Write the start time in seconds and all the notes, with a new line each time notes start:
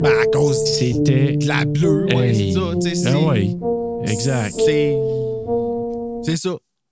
0.00 A3
0.91 D3
1.81 G3
2.71 F3
3.62 A#3
4.56 A3
5.45 A#3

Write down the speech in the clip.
Ben, à cause C'était. de la bleue. Ouais, Hey. c'est ça. tu sais, Ah ouais. Exact. C'est. C'est ça.